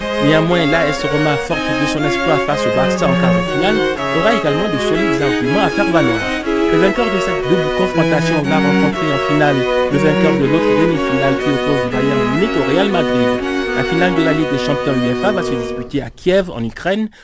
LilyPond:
<<
  \new Staff \with { instrumentName = "violin" } { \time 4/4 \tempo 4 = 121 dis''4 f''4 fis''4 gis''4 | f''4 dis''4 cis''4 fis''4 | e''4 dis''4 e''8 fis''8 gis''4 | fis''4 e''2 dis''4 |
gis''4 fis''4 e''4 dis''4 | cis''4 b'4 cis''4 dis''4 | e''2 dis''4 fis''4~ | fis''8 e''8 dis''2. | }
  \new Staff \with { instrumentName = "violin" } { \time 4/4 c''4 cis''2 dis''4 | cis''4 c''4 cis''4. c''8 | cis''4 gis'2. | cis''8 dis''8 gis'4 cis''4 b'4~ |
b'4 ais'4 cis''4 b'4 | ais'4 gis'4 fis'2 | gis'4 fis'2.~ | fis'1 | }
  \new Staff \with { instrumentName = "viola" } { \time 4/4 gis'2 ais'4 dis'4 | f'8 fis'8 gis'2 fis'4 | gis'4. fis'8 e'8 dis'8 cis'8 e'8~ | e'8 dis'8 e'4 fis'2 |
e'8 dis'8 cis'4 fis'2~ | fis'8 e'8 dis'4 cis'4 b4~ | b4 cis'4 b4 cis'8 b8 | cis'4 b2 ais4 | }
  \new Staff \with { instrumentName = "cello" } { \time 4/4 gis4 cis'8 c'8 ais4 c'4 | cis'4 gis8 fis8 f4 dis4 | cis8 cis'8 c'8 gis8 cis'8 dis'8 e'8 cis'8 | ais8 c'8 cis'8 b8 ais4 b4 |
e4 fis4 ais4 b4 | fis4 gis4 ais4 b4 | gis4 ais4 b4 ais4~ | ais4 b4 b,2 | }
>>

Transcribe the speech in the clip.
Néanmoins, l'AS Roma, forte de son exploit face au Barça en quart de finale, aura également de solides à faire valoir. Le vainqueur de cette double confrontation va rencontrer en finale le vainqueur de l'autre demi-finale qui oppose le Bayern Munich au Real Madrid. La finale de la Ligue des champions UEFA va se disputer à Kiev en Ukraine